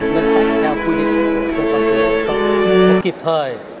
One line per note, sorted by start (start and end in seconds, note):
0.00 0.72 A3
0.00 0.75 C#4
0.00 1.51 E4
0.00 0.76 A4
0.72 1.48 G#3
0.72 2.27 E4
0.72 1.52 B4
1.51 2.27 A3
1.51 3.01 A4
1.51 2.27 C#5
2.27 2.65 G#3
2.27 3.01 F#4
2.27 3.01 D5
2.65 3.01 F#3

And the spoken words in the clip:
ngân sách theo quy định của cơ quan thuế hay không, có kịp thời,